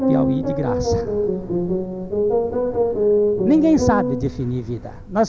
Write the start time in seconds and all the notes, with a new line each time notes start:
0.00 C4
0.43 C#4
0.63 B3
0.84 A#3
1.05 G#3
1.25 F#3
1.49 F3
1.68 F#3
2.10 G#3
2.29 A#3
2.52 B3
2.73 A#3
2.94 G#3
3.37 F#3
3.78 B3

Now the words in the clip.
Piauí de graça. Ninguém sabe definir vida. Nós